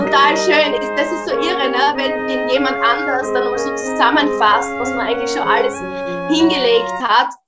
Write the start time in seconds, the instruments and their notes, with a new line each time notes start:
0.00 tuba G3, trombone D#4, horn A#4, trumpet D#5
0.63 tuba G#3, horn G#4, trumpet C5
1.28 tuba A#3, trombone C#4, trumpet C#5
1.58 horn G4
1.91 tuba C4, trombone D#4, horn G#4, trumpet D#5
2.54 tuba C#4, trombone C#4, trumpet F5
3.20 tuba G#3, trombone C4, trumpet D#5
3.53 tuba A#3, trombone C#4
3.82 tuba C4, trombone D#4
4.15 tuba G#3, trombone C4
4.48 tuba C#4, trombone C#4, trumpet F5
4.81 tuba C4
5.11 tuba A#3, horn A#4, trumpet F#5
5.42 tuba G#3, horn C5
5.73 horn C#5, trumpet G#5
5.80 tuba F#3
6.05 tuba F3
6.37 tuba F#3, trombone F#4, trumpet A#5
6.70 trombone F4